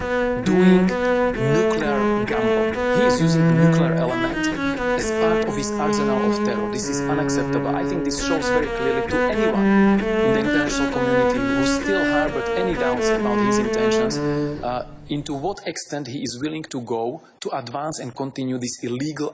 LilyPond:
\new Staff \with { instrumentName = "cello" } { \time 4/4 \tempo 4 = 132 b4 fis4 b4 a4 | gis4 a4 b4 e4~ | e4 e'8 dis'8 cis'8 b8 a4 | gis2. cis4~ |
cis2 cis'8 b8 ais4 | b8 a8 g4 a4 d'8 cis'8 | b4 cis'4 d'4 ais4 | b8 a8 gis4 a4 d4 | }